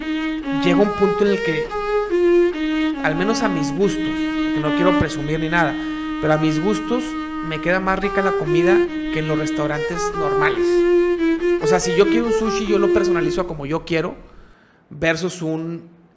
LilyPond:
\new Staff \with { instrumentName = "viola" } { \time 4/4 \tempo 4 = 142 dis'4 cis'4 gis'4 ais'4 | gis'4 f'4 dis'4 cis'4~ | cis'4 dis'2 d'4 | dis'1~ |
dis'2. g'4 | f'4 dis'2 ais'8 gis'8 | g'4 f'4. e'8 f'8 a'8 | ais'8 e'8 a'8 g'8 f'2 | }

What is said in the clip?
llega un punto en el que, al menos a mis gustos, porque no quiero presumir ni nada, pero a mis gustos me queda más rica la comida que en los restaurantes normales. O sea, si yo quiero un sushi, yo lo personalizo a como yo quiero, versus un,